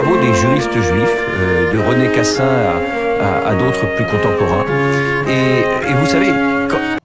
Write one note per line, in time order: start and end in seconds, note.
0.00 0.56 A3
0.00 0.58 C4
0.00 1.17 F4
0.00 0.59 C5
0.56 1.72 A#3
0.56 1.16 A#3
0.56 1.75 D5
1.16 1.74 F4
1.16 1.73 A#4
1.73 2.33 C4
1.73 2.34 D#4
1.73 2.90 G#4
1.73 2.34 D#5
2.34 4.09 C#4
2.34 2.62 C#4
2.34 3.50 F5
2.62 2.91 C4
2.92 3.21 A#3
2.92 4.08 A#4
3.21 3.49 G#3
3.49 4.08 F#3
3.49 4.37 D#5
4.08 4.67 G#3
4.08 4.67 C4
4.08 6.98 G#4
4.37 5.25 C#5
4.67 5.24 C#3
4.67 5.24 F4
5.24 5.82 G#3
5.24 5.82 C4
5.24 5.81 D#5
5.81 6.98 C#4
5.81 6.69 C#4
5.81 6.68 F5
6.69 6.98 D#4
6.69 6.98 F#5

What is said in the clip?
des juristes juifs, euh, de René Cassin à, à, à d'autres plus contemporains. Et, et vous savez, quand,